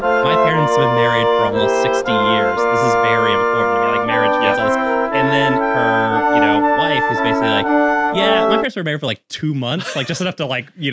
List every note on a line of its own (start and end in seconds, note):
0.00 0.51 A3
0.00 1.51 F4
0.00 0.50 C5
0.00 0.25 F5
0.26 0.52 E5
0.50 2.03 A#3
0.50 1.52 A#4
0.50 1.52 D5
1.51 2.02 E4
1.51 2.03 G4
1.51 2.03 C5
2.03 2.54 A3
2.03 4.05 F4
2.03 2.54 C5
2.03 4.07 F5
2.54 4.07 A#3
2.54 4.58 D5
4.05 4.60 B3
4.05 4.56 D4
4.05 5.09 G5
4.58 5.09 C4
4.58 6.10 E4
4.58 4.83 C5
4.83 5.09 A#4
5.09 6.11 C#4
5.09 8.39 A4
5.09 5.59 A5
5.59 6.09 G5
6.09 7.13 D4
6.09 7.14 D4
6.09 6.60 F#5
6.62 7.38 A5
7.13 7.64 C#4
7.13 7.63 E4
7.39 7.62 G5
7.62 8.14 D4
7.62 8.17 D4
7.62 8.13 F#5
8.13 8.65 A3
8.13 8.65 C#4
8.13 8.64 E5
8.39 8.65 G4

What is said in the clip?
my parents have been married for almost sixty years. This is very important to me. Like marriage means Yeah. all this. And then her, you know, wife is basically like. Yeah, my parents were married for like two months, like just enough to like you